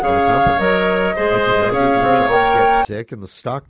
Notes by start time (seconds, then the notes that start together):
0.00 C#3 G#4 C#5 F5
0.58 F#3 A#4 D#5
1.15 G#3 G#4 C5
1.71 C#4 C#5 F5
2.02 C4
2.27 A#3 A#4 G5